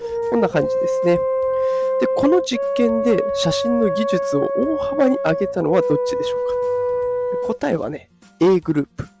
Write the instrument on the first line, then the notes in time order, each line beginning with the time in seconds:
horn
0.00 A#4
0.52 C5
2.51 C#5
5.57 B4